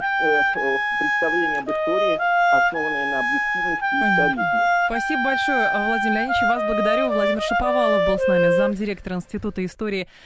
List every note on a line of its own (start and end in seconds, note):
0.00 0.54 G5
0.54 1.63 G#5
1.66 2.18 D#5
2.18 2.72 F5
2.72 3.80 G#5
3.80 4.35 G5
4.36 4.91 F5
4.92 6.28 G5
6.28 6.54 F5
6.54 7.09 D#5
7.09 7.36 D5
7.37 7.48 D#5
7.48 7.62 F5
7.62 8.17 D5
8.17 8.71 C5